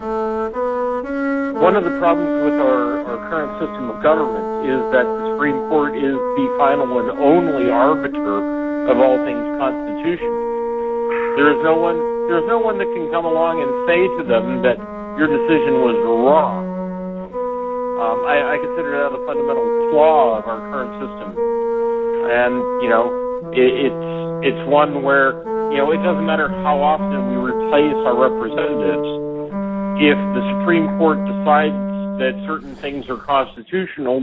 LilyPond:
\new Staff \with { instrumentName = "bassoon" } { \time 4/4 \tempo 4 = 59 a8 b8 cis'8 a16 cis'16 d'4 gis4 | a2 b4 cis'4 | d'2 ais2~ | ais4 b4 fis8 gis8 ais4 |
fis4 b2 ais4 | gis4 ais4 b4 e4~ | e4 a8 g8 fis8 g8 a4 | d4 g2. | }